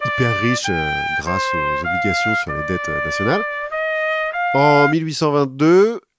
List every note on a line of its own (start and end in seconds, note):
0.00 0.62 D5
0.63 1.25 G5
1.25 1.84 C5
1.84 2.46 F5
2.47 3.70 D5
3.70 4.32 D#5
4.32 4.93 F5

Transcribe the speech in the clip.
hyper riches grâce aux obligations sur les dettes nationales. En 1822,